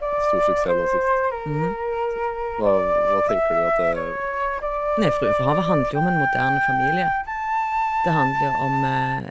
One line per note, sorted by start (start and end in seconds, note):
0.00 0.66 D5
0.67 1.31 C5
1.31 2.63 A#4
2.63 3.28 D5
3.28 3.94 E5
3.94 4.60 C#5
4.61 5.93 D5
5.93 7.25 G5
7.25 9.20 A5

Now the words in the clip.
stor suksess nå sist. Mm. Hva, hva, tenker du at det Nei, 'Fruen fra havet' handler jo om en moderne familie. Det handler jo om eh,